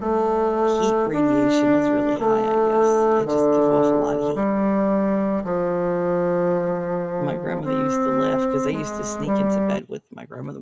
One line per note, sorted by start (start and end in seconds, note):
0.00 1.09 A3
1.12 2.19 D4
2.19 3.25 A3
3.25 4.34 D3
4.34 5.43 G3
5.44 7.62 F3
7.63 8.72 C4
8.72 9.25 G#3
9.25 9.79 G3